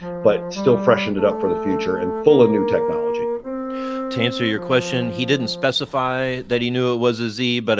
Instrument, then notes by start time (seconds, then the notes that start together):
bassoon
0.00 F3
0.54 G3
1.16 A3
2.25 A#3
3.42 C4
4.54 F3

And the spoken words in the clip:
but still freshened it up for the future and full of new technology. To answer your question, he didn't specify that he knew it was a Z, but